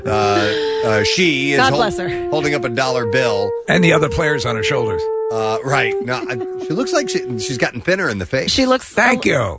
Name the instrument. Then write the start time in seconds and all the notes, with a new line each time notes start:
horn
0.00 G4
0.37 A4
1.21 F4
2.83 A#4
3.65 A4
4.05 A#4
4.43 A4
5.66 G4
6.08 F#4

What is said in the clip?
Uh, uh, she is God hol- bless her. holding up a dollar bill. and the other players on her shoulders. Uh, right. No, I, she looks like she, she's gotten thinner in the face. She looks Thank a, you.